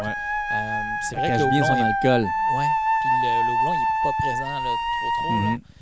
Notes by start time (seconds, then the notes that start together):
0.00 G#5
1.15 G5
2.22 A5
4.43 A#5